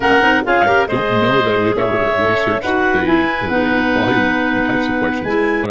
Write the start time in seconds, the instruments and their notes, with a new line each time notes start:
0.00 tuba A#3, clarinet C#4 F#5, oboe A#4
0.21 tuba C4, clarinet D#4
0.44 tuba C#4, clarinet F4 F5, oboe G#4
0.65 clarinet G4, oboe A#4
0.86 tuba G#3, clarinet G#4 D#5, oboe C5
1.75 tuba C#4, oboe C#5, clarinet E5
2.18 clarinet A4
2.61 tuba D#4, clarinet F#4 F#5, oboe B4
3.04 clarinet E4 G#5, tuba E4
3.49 tuba B3, clarinet D#4 F#5
5.23 tuba G#3, clarinet E4 G#5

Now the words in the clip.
Uh, I don't know that we've ever researched the the volume and types of questions but